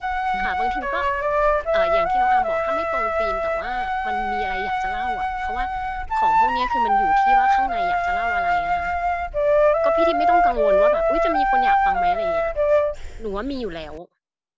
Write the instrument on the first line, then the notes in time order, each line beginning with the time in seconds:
flute
0.01 F#5
0.81 C#5
1.21 D5
1.65 E5
2.05 F#5
2.43 E5
3.62 F#5
6.09 A5
6.48 A#5
6.57 B5
6.69 A#5
6.88 G5
7.68 F5
9.33 D5
9.73 E5
10.12 F5
10.56 D5
10.93 E5
11.33 G5
11.94 F5
12.14 E5
12.55 D5